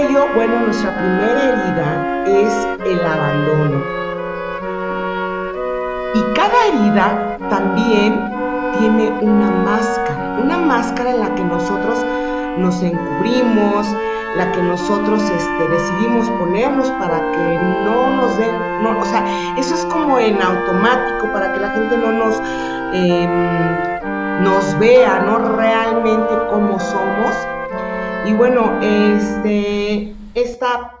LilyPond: <<
  \new Staff \with { instrumentName = "flute" } { \time 4/4 \tempo 4 = 65 cis''4 fis''4 f''4 dis''4 | cis''2 dis''4 f''4 | fis''1~ | fis''2 a''2~ |
a''4 ais''4 g''2 | a''2 g''2~ | g''4 f''4 ais'4 c''4 | d''4 c''2 ais'4 | }
  \new Staff \with { instrumentName = "oboe" } { \time 4/4 gis'2~ gis'8 ais'8 c''4 | cis''8 b'8 ais'4 b'2 | ais'4 b'4 cis''4 ais'4 | b'2 a'4 cis''4 |
d''2 c''2~ | c''4. d''16 e''16 d''4 c''4~ | c''8 ais'8 a'4 g'4 f'8 dis'8 | d'4 g'4 a'4 g'4 | }
  \new Staff \with { instrumentName = "clarinet" } { \time 4/4 f'4 dis'4 f'8 fis'8 gis'4~ | gis'4 fis'2 gis'4 | cis'4 d'4 cis'8 b8 cis'4 | d'2 e'4 a'8 g'8 |
f'2 e'8 d'8 e'4 | f'2.~ f'8 d'8 | e'4 f'4 d'4 c'4 | ais2 a4 d'4 | }
  \new Staff \with { instrumentName = "bassoon" } { \time 4/4 cis'4 c'4 cis'4 fis4 | f4 fis4 b4 gis4 | fis4 b4 ais4 fis4 | b2 cis'4 a4 |
d'4 g4 c'8 ais8 a8 g8 | f8 g8 f4 ais4 c'4 | c4 f4 g4 a4 | ais4 e4 fis4 g4 | }
>>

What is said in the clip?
ello, bueno, nuestra primera herida es el abandono. Y cada herida también tiene una máscara, una máscara en la que nosotros nos encubrimos, la que nosotros este, decidimos ponernos para que no nos den, no, o sea, eso es como en automático para que la gente no nos, em, nos vea, ¿no? Realmente cómo somos. Y bueno, este, esta